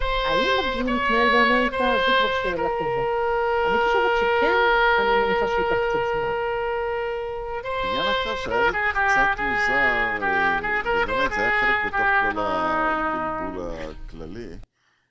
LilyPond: \new Staff \with { instrumentName = "oboe" } { \time 4/4 \tempo 4 = 141 c''2 cis''2 | c''2 ais'2~ | ais'1~ | ais'1~ |
ais'2 c''2 | ais'8 gis'8 g'4 gis'2 | g'4 gis'8 ais'8 c''8 gis'4. | g'4 dis'2. | }